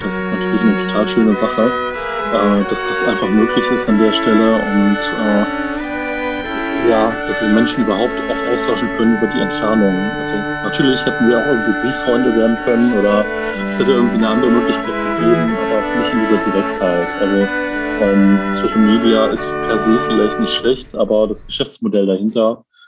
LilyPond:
<<
  \new Staff \with { instrumentName = "oboe" } { \time 4/4 \tempo 4 = 93 cis''2 dis''4 e''4 | fis''4 d''4 e''4 fis''4~ | fis''4 g''2 fis''4 | e''2 fis''2~ |
fis''1~ | fis''4 e''2.~ | e''2 fis''2 | e''2 d''2 | }
  \new Staff \with { instrumentName = "trumpet" } { \time 4/4 ais'2 b'2 | cis''4 b'4 a'2~ | a'4 b'4 a'2~ | a'1~ |
a'1 | b'2 a'4 b'8 gis'8 | a'2. b'4~ | b'4 a'8 g'8 fis'2 | }
  \new Staff \with { instrumentName = "cello" } { \time 4/4 fis'2. gis'4 | fis'2 e'4 d'4~ | d'2 e'4 d'4 | cis'2 d'2~ |
d'1~ | d'2 cis'4 e'4 | cis'8 d'8 e'8 cis'8 d'2~ | d'4 cis'4 a2 | }
  \new Staff \with { instrumentName = "cello" } { \time 4/4 fis2 b4 ais8 gis8 | ais4 b4 cis'4 d'4 | cis'4 b4 cis'4 d'4 | a2 d2~ |
d2 d'4. cis'8 | b8 a8 g4 a4 gis8 e8 | a8 b8 cis'8 a8 d'8 cis'8 b8 a8 | g4 a4 d2 | }
>>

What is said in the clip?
Das ist natürlich eine total schöne Sache, äh, dass das einfach möglich ist an der Stelle und äh, ja, dass sich Menschen überhaupt auch austauschen können über die Entfernung. Also natürlich hätten wir auch irgendwie Brieffreunde werden können oder es hätte irgendwie eine andere Möglichkeit gegeben, aber nicht in dieser Direktheit. Also ähm, Social Media ist per se vielleicht nicht schlecht, aber das Geschäftsmodell dahinter